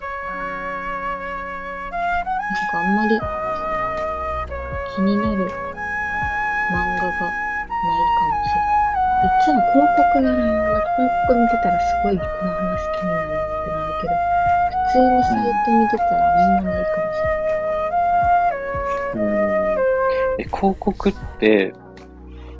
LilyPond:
\new Staff \with { instrumentName = "flute" } { \time 4/4 \tempo 4 = 94 cis''2. f''8 fis''16 gis''16~ | gis''4 dis''2 cis''4~ | cis''4 gis''2. | ais''4 gis''4 fis''4 f''4 |
dis''4 f''2 dis''4~ | dis''2 f''4 fis''4 | gis''4 f''4 dis''2 | f''4 cis''4 dis''4 c''4 | }